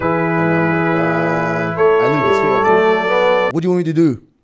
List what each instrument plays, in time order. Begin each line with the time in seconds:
0.00 tuba E3, trombone E4, horn G#4, trumpet B4
1.76 tuba A3, horn A4, trumpet C#5
2.21 tuba G3
2.63 tuba F#3, trombone A3, trumpet D5
3.08 trombone B3